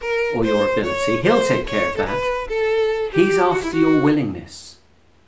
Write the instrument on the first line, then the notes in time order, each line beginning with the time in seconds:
violin
0.01 A#4
0.42 C5
0.83 C#5
1.23 C5
1.66 C#5
1.95 A4
2.06 B4
2.48 A4
3.12 G4
3.51 F#4
3.62 E4
3.72 F#4